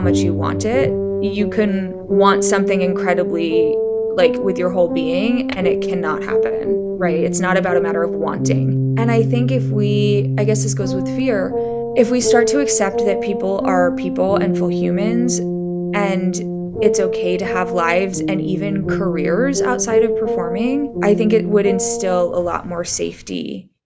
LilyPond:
\new Staff \with { instrumentName = "tuba" } { \time 4/4 \tempo 4 = 86 g,4 g4 fis4 g4~ | g4 a4 b4 c'4 | g4 a8 g8 f4 g4 | c2.~ c8 c'8~ |
c'8 ais4 a4 ais4 c'8~ | c'8 f2.~ f8 | a4 ais4 dis4 f4 | g8 a8 ais4 f4 ais4 | }